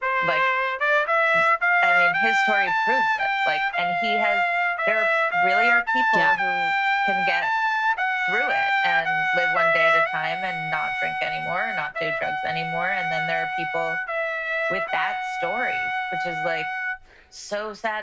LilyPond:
\new Staff \with { instrumentName = "trumpet" } { \time 4/4 \tempo 4 = 113 c''4. d''8 e''4 f''4 | g''4 a''4 g''4 f''4~ | f''4 e''4 f''4 a''4 | g''2 a''4 fis''4 |
g''4 fis''4 e''4 fis''4~ | fis''2~ fis''8 e''8 fis''4~ | fis''2~ fis''8 e''4. | fis''1 | }